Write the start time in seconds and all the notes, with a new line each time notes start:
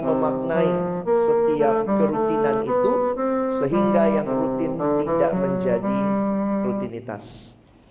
0.00 C3
0.52 F3
1.05 A#3
1.58 A3
1.86 G3
2.11 A3
2.65 B3
3.15 C4
3.71 G3
4.23 C3
4.78 D3
5.05 E3
5.31 F#3
5.81 G3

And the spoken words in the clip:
memaknai setiap kerutinan itu sehingga yang rutin tidak menjadi rutinitas.